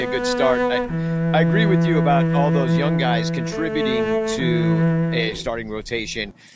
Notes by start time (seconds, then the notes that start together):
0.00 B3
0.89 E3
3.51 A3
4.40 E3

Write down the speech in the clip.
a good start. I I agree with you about all those young guys contributing to a starting rotation,